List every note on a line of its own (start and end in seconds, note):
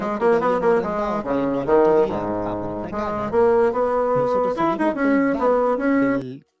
0.00 0.19 G#3
0.19 0.40 A#3
0.40 0.61 B3
0.61 0.82 A#3
0.82 1.23 G#3
1.23 1.65 C#3
1.66 2.07 D#3
2.07 2.90 G#2
2.91 3.31 G#3
3.31 3.72 A#3
3.72 4.55 B3
4.56 4.76 E4
4.78 4.94 D#4
4.94 5.36 C#4
5.38 5.77 B3
5.77 6.19 C#4